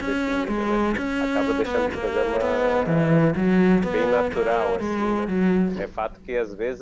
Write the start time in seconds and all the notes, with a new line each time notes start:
0.00 C#4
0.47 G#3
0.97 C#4
1.65 B3
1.94 A#3
2.40 B3
2.86 E3
3.36 F#3
3.83 B3
4.33 A#3
4.79 G#3
5.27 F#3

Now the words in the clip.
definida, né? Acaba deixando o programa bem natural, assim, né? é fato que às vezes